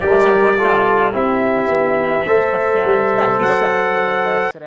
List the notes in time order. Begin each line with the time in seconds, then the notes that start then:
0.00 G3 G4 A#4 D5
0.58 F4 A4
1.12 C4 E4 G4 E5
1.67 B3
2.25 A3 A4 C5
2.84 G3
3.38 F#3 F#5